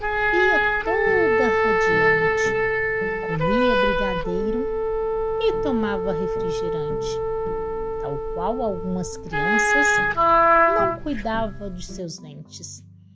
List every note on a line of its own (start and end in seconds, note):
0.00 0.85 G#4
0.85 3.38 A4
3.39 4.24 B4
4.24 9.31 A4
9.31 10.14 G#4
10.14 10.99 E4